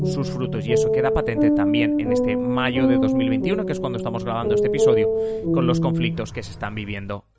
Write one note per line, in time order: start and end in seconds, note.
0.00 0.68 F#3
0.68 1.35 A3
1.35 2.03 D4
2.05 2.74 B3
2.74 3.40 C4
3.40 4.42 F#3
4.43 4.76 G#3
4.76 5.43 A3
5.43 6.11 E3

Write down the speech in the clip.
sus frutos y eso queda patente también en este mayo de 2021 que es cuando estamos grabando este episodio con los conflictos que se están viviendo